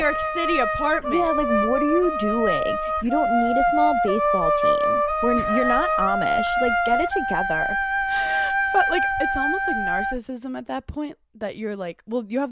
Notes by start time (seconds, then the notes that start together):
0.00 D#5
1.03 D5
2.01 D#5
3.08 F5
4.07 D5
5.06 D#5
6.07 F5
7.10 G5